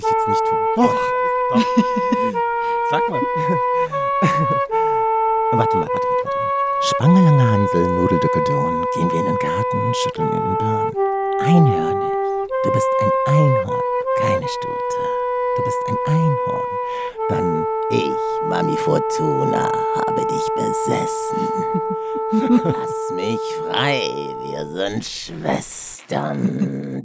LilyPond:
\new Staff \with { instrumentName = "saxophone" } { \time 4/4 \tempo 4 = 77 a'4 b'2 ais'4 | b'4 cis''4 a'4. b'8 | cis''4 b'2.~ | b'4 a'4 g'2 |
c''4. b'8 c''8 b'4.~ | b'2 a'2~ | a'1~ | a'1 | }